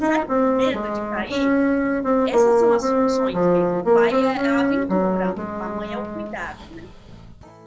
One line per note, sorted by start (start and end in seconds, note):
0.00 0.26 D#4
0.28 0.73 C4
0.73 1.24 G#3
1.29 2.03 C#4
2.03 2.29 C4
2.32 2.80 A#3
2.80 3.32 C4
3.33 3.84 F3
3.84 4.10 A#3
4.10 4.35 C4
4.35 4.86 C#4
4.89 5.35 F#3
5.35 6.38 G#3